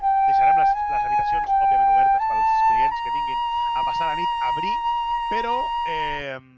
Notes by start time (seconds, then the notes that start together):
0.00 G5
0.73 G#5
1.46 G5
2.18 A5
2.90 A#5